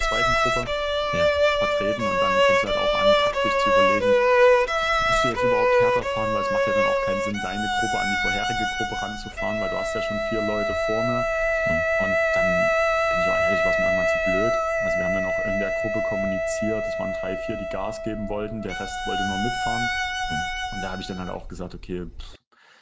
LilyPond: \new Staff \with { instrumentName = "violin" } { \time 4/4 \tempo 4 = 90 e''4 d''2 cis''4 | d''4 cis''4 b'4 e''4 | b'4 cis''2 fis''4~ | fis''2 e''2~ |
e''1~ | e''1~ | e''1 | fis''1 | }